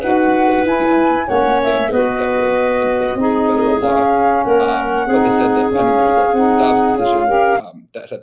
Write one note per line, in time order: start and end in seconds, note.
0.00 0.64 D#4
0.00 0.64 F#4
0.00 1.26 B4
0.00 0.65 F#5
0.64 1.27 E4
0.64 1.28 E4
0.64 1.28 G#5
1.26 1.91 A#3
1.26 1.90 C#4
1.26 1.90 C#5
1.26 1.60 F#5
1.63 1.91 E5
1.91 3.15 B3
1.91 3.17 F#4
1.91 3.17 B4
1.91 3.80 D#5
3.15 3.78 C4
3.15 3.80 D#4
3.15 4.44 G#4
3.81 4.44 C#4
3.81 5.08 C#4
3.81 4.43 F5
4.43 5.07 A#3
4.43 5.06 A#4
4.43 5.70 F#5
5.06 5.70 C4
5.06 5.70 D#4
5.06 7.27 G#4
5.70 6.33 C#4
5.70 6.34 F5
6.33 6.94 C4
6.33 6.97 D#4
6.33 6.97 F#5
6.94 7.57 C#4
6.94 7.27 F4
6.94 7.60 F5
7.27 7.58 G4
7.27 7.58 A#4